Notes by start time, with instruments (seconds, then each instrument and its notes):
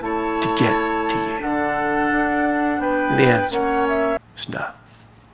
0.00 bassoon A3, clarinet E4, oboe C#5, flute A5
1.38 bassoon D3, clarinet D4, oboe A4, flute F#5
2.11 bassoon D4
2.78 bassoon B3, oboe B4, flute G5
3.49 bassoon A#3, clarinet C#4, oboe C#5, flute F#5
3.88 flute E5